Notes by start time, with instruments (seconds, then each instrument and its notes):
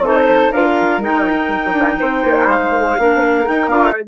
0.00 bassoon C4, clarinet D#4 C5, flute A4
0.51 bassoon D4, clarinet F4 F5, flute A#4
1.00 bassoon D#4, clarinet D#4 G5
1.72 bassoon D4
2.00 bassoon C4, flute C5
2.23 bassoon A#3
2.48 bassoon G#3, clarinet F5
2.98 bassoon A#3, clarinet D4, flute A#4
3.45 clarinet D#4 G5, bassoon D#4
3.67 bassoon D4, clarinet F4 F5